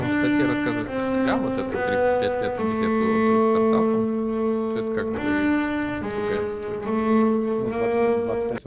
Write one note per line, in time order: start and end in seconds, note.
0.00 0.86 D4
0.86 1.72 C4
1.73 2.58 B3
2.58 5.15 A3
5.17 6.02 D4
6.02 6.86 G#3
6.86 7.71 A3
7.71 8.56 A#3